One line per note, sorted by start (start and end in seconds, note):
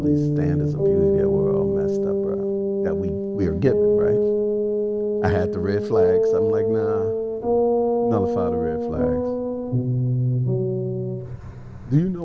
0.00 0.76 D3
0.77 3.62 G3
3.65 5.90 G#3
5.90 7.42 A3
7.42 8.94 A#3
8.96 9.71 B3
9.71 10.46 B2
10.46 11.22 F#3